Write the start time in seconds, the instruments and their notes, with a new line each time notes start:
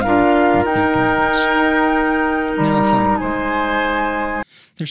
0.00 bassoon D4, clarinet F4, oboe A#4, flute F5
0.64 bassoon D#4, clarinet D#4, flute G5
2.55 bassoon G3, flute A#5
3.17 bassoon G#3, oboe C5, flute G#5